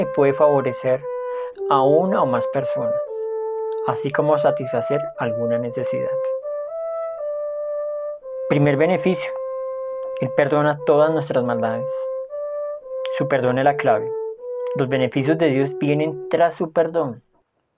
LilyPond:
\new Staff \with { instrumentName = "horn" } { \time 4/4 \tempo 4 = 117 c''2 b'4 g'4 | c''4 d''4 a'2 | d''4 e''4 d''4 c''4~ | c''8 d''8 e''4 d''2 |
c''1~ | c''4 b'4 c''2 | d''4 c''4 ais'8 a'4. | b'4 a'8 g'8 fis'2 | }